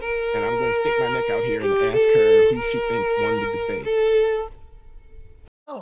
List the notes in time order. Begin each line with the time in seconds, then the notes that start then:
0.00 A#4
1.61 G4
1.93 A4
2.55 A#4
3.84 A4